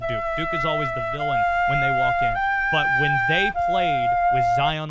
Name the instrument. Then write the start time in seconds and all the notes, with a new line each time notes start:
flute
0.01 E5
1.18 F5
2.35 G5
3.53 F5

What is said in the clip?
Duke. Duke is always the villain when they walk in. But when they played with Zion